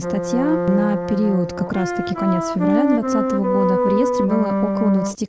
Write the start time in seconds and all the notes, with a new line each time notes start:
0.00 F3
1.72 F4
2.14 E4
2.58 D4
3.00 C4
3.41 B3
4.27 G3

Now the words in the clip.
статья на период как раз-таки конец февраля 2020 года в реестре было около 20